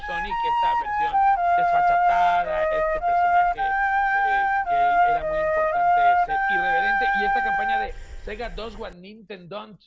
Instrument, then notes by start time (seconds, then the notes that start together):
flute
0.00 G#5
0.28 A#5
0.83 G#5
1.11 G5
1.36 F5
2.44 D#5
3.00 F5
3.57 G5
4.65 F5
5.20 D#5
5.71 F5
6.27 G5